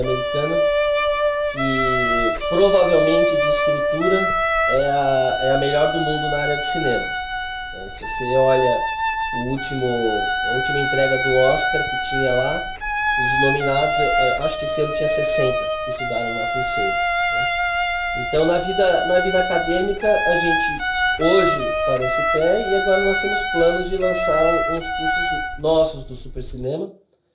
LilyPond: \new Staff \with { instrumentName = "violin" } { \time 4/4 \tempo 4 = 75 d''2 e''4 d''4~ | d''4 e''4 fis''2~ | fis''2 a''2 | fis''1 |
gis''4 f''4 dis''2 | f''2. fis''4~ | fis''4 gis''4 fis''8 e''8 dis''8 e''8 | fis''2 e''4 fis''4 | }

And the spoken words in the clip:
americana, que provavelmente de estrutura é a, é a melhor do mundo na área de cinema. Né? Se você olha o último, a última entrega do Oscar que tinha lá, os nominados, acho que esse ano tinha 60 que estudaram na Full Sail. Né? Então, na vida, na vida acadêmica, a gente hoje está nesse pé e agora nós temos planos de lançar um, uns cursos nossos do Super Cinema.